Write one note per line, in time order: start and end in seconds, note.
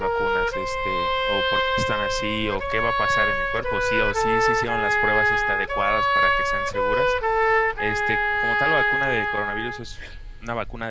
0.00 0.51 A#4
0.51 2.58 C5
2.59 3.63 C#5
3.63 4.14 B4
4.14 4.66 A4
4.67 5.68 G#4
5.68 6.71 C#5
6.73 7.21 B4
7.21 7.73 A4
7.76 9.83 G#4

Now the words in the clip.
vacunas, este, o por qué están así, o qué va a pasar en mi cuerpo, sí o sí, sí hicieron las pruebas, este, adecuadas para que sean seguras. Este, como tal, la vacuna de coronavirus es una vacuna